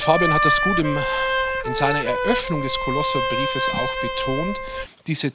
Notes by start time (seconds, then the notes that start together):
0.00 D5
0.83 C5
1.63 A4
2.04 B4
2.42 C5